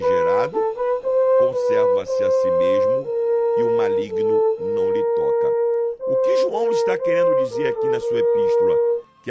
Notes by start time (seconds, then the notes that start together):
0.00 B4
0.52 A4
0.76 B4
1.03 C5
1.51 B4
2.06 C5
3.05 A#4
4.08 A4
4.57 A#4
5.99 C5
6.50 A#4
6.98 C5
7.51 A#4
7.75 A4
8.00 A#4